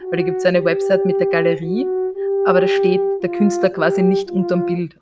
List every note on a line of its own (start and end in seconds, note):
0.00 0.53 F#4
0.54 1.60 G4
1.61 2.14 F#4
2.14 3.19 G4
3.19 3.72 F4
3.73 4.26 G4
4.26 4.79 F4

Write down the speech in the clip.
Weil da gibt's so eine Website mit der Galerie, aber da steht der Künstler quasi nicht unterm Bild.